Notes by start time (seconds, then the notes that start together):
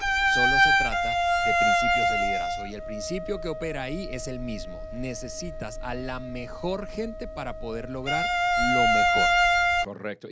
0.00 G5
0.91 F5
2.69 D#5
8.06 F5